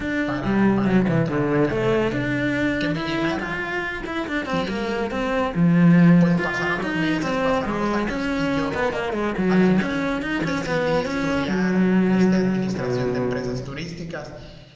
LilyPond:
\new Staff \with { instrumentName = "cello" } { \time 4/4 \tempo 4 = 141 d'4 g4 fis8 e8 d4 | a4 d'2 e'4 | f'4. e'8 d'8 c'8 ais4 | c'4 f2 f'4 |
dis'4 c'4 gis4 cis'4~ | cis'8 b8 ais8 gis8 fis4 cis'4 | dis'8 cis'8 b4 cis'4 fis4~ | fis2 b,2 | }